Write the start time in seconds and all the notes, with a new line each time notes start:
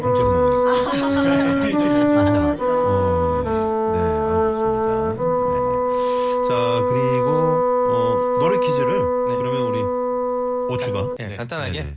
0.00 B3
0.85 C#4
1.71 D4
2.58 B3
3.44 A3
5.16 B3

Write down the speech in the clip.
공짜로 먹으니까. 맞죠, 맞죠. 어, 네, 아주 좋습니다. 네네. 자, 그리고, 어, 노래 퀴즈를, 네. 그러면 우리, 오추가. 네, 간단하게 네네.